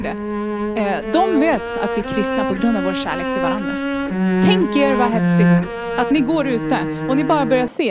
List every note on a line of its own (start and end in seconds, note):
0.00 1.01 G#3
1.01 1.52 A3
1.55 2.04 A#3
2.04 2.55 C4
2.56 3.08 C#4
3.08 3.58 C4
3.58 4.10 C#4
4.10 4.61 F#3
4.61 5.12 G#3
5.12 5.63 F3
5.63 6.14 A#3
6.17 7.68 D#3